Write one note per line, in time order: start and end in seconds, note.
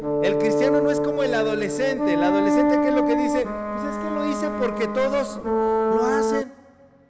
0.00 1.96 D3
1.96 3.43 D4
3.43 5.40 G#3
5.44 6.42 A3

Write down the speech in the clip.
El cristiano no es como el adolescente. El adolescente, ¿qué es lo que dice? Pues es que lo hice porque todos lo hacen.